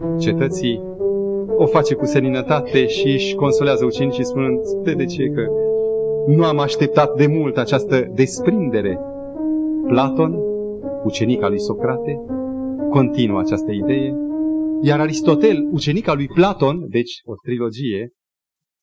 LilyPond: \new Staff \with { instrumentName = "tuba" } { \time 4/4 \tempo 4 = 122 e4 fis4 g4 a4 | d'8 cis'8 b8 a8 g4 a4 | b4 a8 g8 f8 d8 a4~ | a2.~ a8 gis8 |
fis4 b4 cis'4 dis'4 | c'4 gis4 cis'4 gis4 | ais4 c'4 d'4 dis'4 | d'4 dis'2 d'4 | }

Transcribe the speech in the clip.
cetății, o face cu seninătate și își consolează ucenicii spunând, de, de ce că nu am așteptat de mult această desprindere. Platon, ucenica lui Socrate, continuă această idee, iar Aristotel, ucenica lui Platon, deci o trilogie,